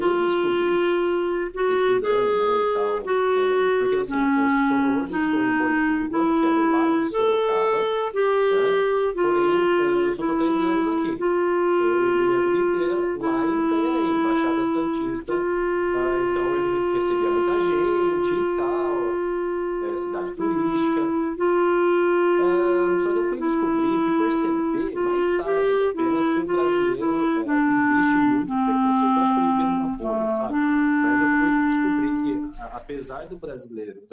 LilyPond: \new Staff \with { instrumentName = "clarinet" } { \time 4/4 \tempo 4 = 59 f'4. fis'8 gis'4 fis'4 | cis'4 dis'4 e'4 a'4 | g'4 f'4 e'4 f'4~ | f'4 e'2 f'4~ |
f'1 | e'4 f'2 e'4~ | e'8 f'8 g'8 e'8 f'8 e'8 d'4 | c'4. a8 d'2 | }